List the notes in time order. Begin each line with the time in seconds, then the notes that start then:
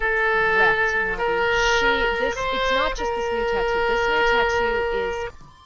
0.00 A4
1.17 A#4
2.35 C5
2.97 A#4